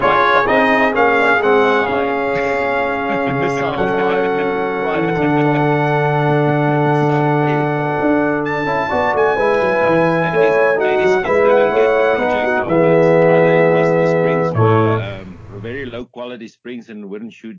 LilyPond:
<<
  \new Staff \with { instrumentName = "trumpet" } { \time 4/4 \tempo 4 = 128 cis''4 dis''4 f''4 fis''4 | f''1 | fis''1~ | fis''1~ |
fis''2 a''4. gis''8~ | gis''2. fis''4 | e''8 fis''2~ fis''8 e''4~ | e''2. cis''4 | }
  \new Staff \with { instrumentName = "horn" } { \time 4/4 gis'1~ | gis'1 | a'1~ | a'1~ |
a'2. d''4 | b'2 cis''4 fis'4 | b'4 cis''4 b'8 fis'8 gis'4~ | gis'2. e'4 | }
  \new Staff \with { instrumentName = "trombone" } { \time 4/4 f'4 dis'4 cis'4 c'4 | cis'1~ | cis'2. d'4~ | d'1~ |
d'2~ d'8 e'8 fis'4 | e'2. dis'4 | e'2 dis'4 b4~ | b2. a4 | }
  \new Staff \with { instrumentName = "tuba" } { \time 4/4 cis'4 c'4 ais4 gis4 | cis'2. cis4 | fis2~ fis8 e8 d4~ | d1~ |
d4 d'4. cis'8 b8 a8 | gis8 fis8 e4 a4. fis8 | gis4 a4 b4 e4~ | e2. a,4 | }
>>